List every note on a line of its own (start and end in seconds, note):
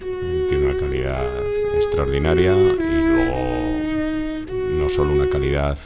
0.01 1.12 F#4
1.14 2.24 G#4
2.24 2.77 F#4
2.77 3.33 E4
3.33 4.44 D#4
4.48 5.57 F#4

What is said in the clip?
eh, tiene una calidad extraordinaria y luego no solo una calidad